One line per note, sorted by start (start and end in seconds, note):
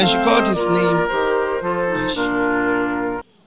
0.00 0.54 A3
0.00 0.55 C4
0.00 0.55 C5
0.00 0.27 F5
0.27 0.53 D#5
0.53 1.08 A#3
0.53 1.09 F4
0.53 1.63 A#4
0.53 1.07 D5
1.08 1.61 D#3
1.08 1.61 G4
1.08 2.15 C5
1.61 2.14 F3
1.61 1.87 F4
1.61 2.15 A4
1.87 2.12 D#4
2.12 3.21 A#2
2.12 3.20 D4
2.12 3.22 F4
2.12 3.22 A#4